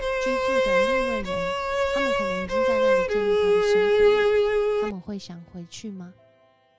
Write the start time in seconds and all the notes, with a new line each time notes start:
0.00 C5
1.24 C#5
2.49 C5
3.08 G#4